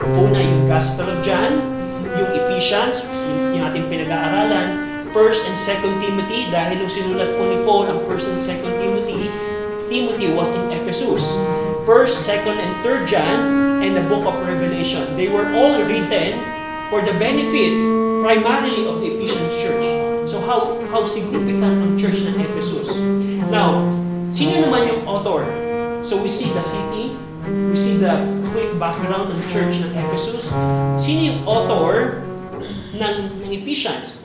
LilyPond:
\new Staff \with { instrumentName = "double bass" } { \time 4/4 \tempo 4 = 59 c4 c'4 b4 c'4 | d'4 dis'2 ais4 | c'8 ais8 gis4 ais4 dis4 | dis'4 cis'4 c'4 d'4 |
dis'4 a2 ais4~ | ais8 gis8 g4 gis8 g8 f4 | dis4 ais4 dis4 g4 | gis8 fis8 f8 dis8 cis4 fis4 | }